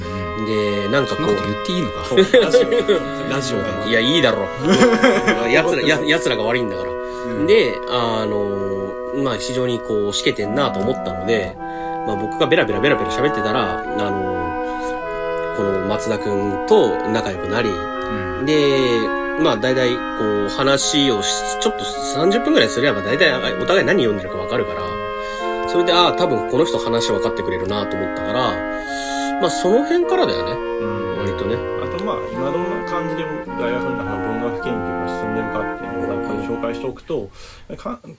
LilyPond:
<<
  \new Staff \with { instrumentName = "flute" } { \time 4/4 \tempo 4 = 52 dis''2 e''2 | fis''4 dis''2.~ | dis''4 e''4 g''4 fis''4~ | fis''4 e''4 fis''4 gis''4~ |
gis''2 fis''4 f''8 dis''8~ | dis''2 f''4 cis''4 | dis''4 f''4 dis''8 cis''8 c''4~ | c''4 ais'4 a'4 ais'4 | }
  \new Staff \with { instrumentName = "oboe" } { \time 4/4 c''2 cis''2~ | cis''4 b'2.~ | b'2. cis''4 | b'2~ b'8 a'8 dis''4 |
cis''4 dis''4 c''4 cis''4~ | cis''4 c''2 ais'4 | gis'2 ais'2 | a'4 ais'8 fis'8 f'2 | }
  \new Staff \with { instrumentName = "clarinet" } { \time 4/4 gis'1 | fis'1~ | fis'4 b4 e'2 | dis'4 gis'4 dis'4 gis'8 fis'8 |
f'4 dis'4 gis'2 | ais'4 gis'4 f'2 | dis'4 cis'8 dis'8 f'4 fis'4 | f'8 dis'8 cis'4 c'8 cis'16 dis'16 cis'4 | }
  \new Staff \with { instrumentName = "bassoon" } { \time 4/4 gis2 cis'4. b8 | ais4 b2.~ | b4 g8 fis8 e4 a4 | b4 e4 b4 c'4 |
cis'4 c'4 gis4 cis'4 | fis4 gis4 a4 ais4 | c'4 cis'4 ais4 dis4 | f4 fis8 dis8 f4 ais,4 | }
>>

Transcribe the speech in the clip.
うん。でなんかこそんなこと言っていいのか。ラジオで。ラジオで。う いやいいだろ。やつらややつらが悪いんだから、であのまあ非常にこうしけてんなと思ったので、まあ、僕がベラベラベラベラ喋ってたらあのこの松田君と仲良くなり、うん。で、まあ大体こう話をし、ちょっと30分ぐらいすれば大体あお互い何読んでるかわかるから、それで、ああ、多分この人話分かってくれるなと思ったから、まあその辺からだよね。うん。割とね。あとまあ今どんな感じで大学の中の文学研究が進んでるかっていうのをやっぱり紹介しておくと、か